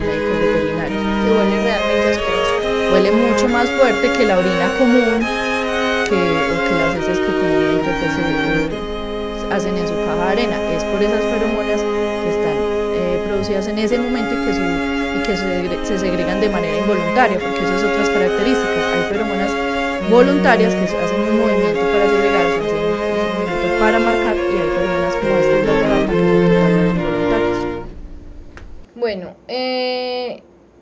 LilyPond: <<
  \new Staff \with { instrumentName = "violin" } { \time 4/4 \tempo 4 = 69 b'4 dis''2. | f''4 fis''4 gis''8 fis''8 f''4 | dis''4 g''4 dis''2~ | dis''1 |
f''2 dis''2 | f''4 fis''4 f''4 dis''4~ | dis''4 f''4 dis''4 f''4 | cis''4 c''8 cis''16 dis''16 c''4 ais'4 | }
  \new Staff \with { instrumentName = "violin" } { \time 4/4 gis'4 ais'4 c''8 cis''8 dis''8 c''8 | cis''2 dis''4 cis''8 c''8 | ais'2 gis'2~ | gis'1~ |
gis'2. c''4 | cis''4 dis''4 cis''2 | c''4 cis''4 c''2~ | c''8 ais'4 a'16 g'16 a'4 f'4 | }
  \new Staff \with { instrumentName = "viola" } { \time 4/4 dis'2 gis'2~ | gis'4 ais'4 gis'2 | fis'4 cis'4 c'2~ | c'1 |
cis'2 dis'4 gis'4~ | gis'2. ais'4 | gis'2. f'4~ | f'4 fis'8 c'8 f'8 dis'8 d'4 | }
  \new Staff \with { instrumentName = "cello" } { \time 4/4 gis4 g4 gis8 ais8 c'8 gis8 | cis'4 c'8 ais8 c'4 cis'4 | dis'4 dis4 gis2~ | gis1 |
cis'2 c'4 gis4 | cis'4 c'4 cis'4 fis4 | gis4 cis'4 gis4 a4 | ais4 dis4 f4 ais,4 | }
>>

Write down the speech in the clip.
médicos veterinarios. Que huele realmente asqueroso. Huele mucho más fuerte que la orina común que, o que las heces que comúnmente pues eh, hacen en su caja de arena. Es por esas feromonas que están eh, producidas en ese momento y que, su, y que se, se, segregan de manera involuntaria, porque esas otras características. Hay feromonas voluntarias que hacen un movimiento para segregar, o sea, hacen un movimiento para marcar, y hay feromonas como estas, las de alarma, que son totalmente involuntarias. Bueno, eh,